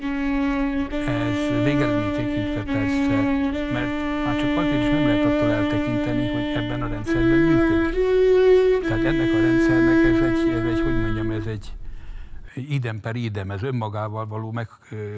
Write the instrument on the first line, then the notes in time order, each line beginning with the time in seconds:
viola
0.00 C#4
0.91 D4
2.66 C#4
3.52 D4
7.05 E4
7.93 F#4
8.82 E4